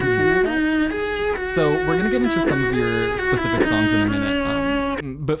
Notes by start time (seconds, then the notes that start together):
0.00 F#4
0.45 D#4
0.90 G#4
1.35 F#4
2.24 E4
2.50 F#4
2.73 G#4
3.19 F#4
3.37 E4
3.64 D#4
4.07 C#4